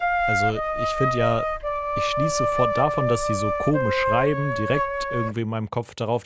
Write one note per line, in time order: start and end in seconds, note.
0.00 0.52 F5
0.53 1.59 D#5
1.62 3.73 D5
3.73 4.24 C5
4.24 5.30 C#5